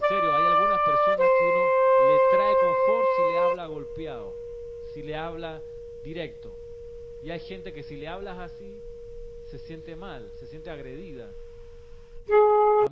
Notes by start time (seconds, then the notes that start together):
0.00 D5
1.17 C5
3.57 A#4
12.28 G#4